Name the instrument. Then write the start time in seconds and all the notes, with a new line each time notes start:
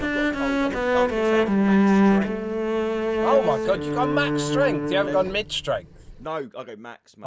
cello
0.00 D4
0.33 C#4
0.73 B3
1.09 A3
1.47 G3
2.23 A3
3.74 D3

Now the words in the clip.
I've got a cold. I'm on, I was going to say I'm on max strength. Oh my Lemsip. god, you've got max strength. You haven't Lem- gone mid strength. No, I go max, mate.